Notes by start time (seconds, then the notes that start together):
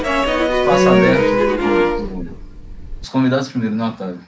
0.00 A#3 C#4 C#5 E5
0.25 B3 D#4 D#5
0.38 E4
0.48 F#4 B4
0.69 F#3 C#5
0.91 A#4
1.05 E4
1.13 G#3 D#4 B4
1.37 F4 G#4
1.47 D#4 F#4
1.57 A#3 D4 F4 A#4